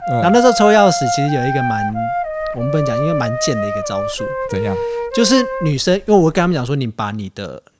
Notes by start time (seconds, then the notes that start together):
0.00 F5
1.27 G5
1.94 F5
2.23 D#5
2.57 D5
3.21 D#5
3.82 D5
4.17 C5
4.48 A#4
5.10 C5